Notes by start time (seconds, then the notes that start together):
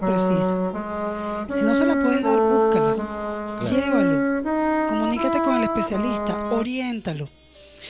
0.00 F#3
0.72 G#3
1.48 C#4
2.22 A3
2.96 G#3
3.68 C#4
4.43 D#4
5.15 E4
5.92 G#3